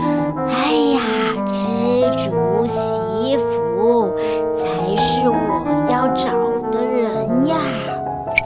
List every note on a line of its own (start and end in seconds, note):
0.00 0.33 D4
0.35 0.67 C4
0.67 1.00 A#3
1.00 1.33 A3
1.34 1.99 G3
1.99 2.30 C4
2.30 2.63 A#3
2.66 3.30 A3
3.30 3.96 A#3
3.98 5.28 D#3
5.28 5.61 D#4
5.63 5.96 D4
5.96 6.29 C4
6.29 6.61 A#3
6.61 7.26 A3
7.26 7.92 F3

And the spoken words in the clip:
：“哎呀，知足惜福才是我要找。”的人呀！